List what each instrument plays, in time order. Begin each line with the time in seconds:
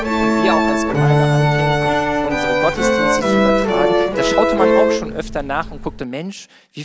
0.00 double bass A3, horn E4, flute C#5, violin A5
0.93 double bass D3, horn D4, flute A4, violin F#5
1.87 double bass D4
2.28 double bass B3, flute B4, violin G5
2.75 double bass A3, horn C4, flute C5, violin F#5
2.97 horn D4
3.21 double bass G3, horn E4, flute B4, violin E5
3.63 double bass F#3, horn F4, flute A4, violin D5
4.11 double bass G#3, horn E4, flute B4, violin E5
4.57 double bass A3, flute A4, violin C5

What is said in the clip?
und wir auch als Gemeinde anfingen, unsere Gottesdienste zu übertragen, da schaute man auch schon öfter nach und guckte, Mensch, wie